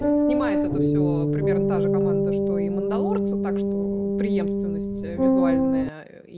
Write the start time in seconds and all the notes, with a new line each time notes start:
0.00 D4
0.71 D3
1.40 G3
5.17 C4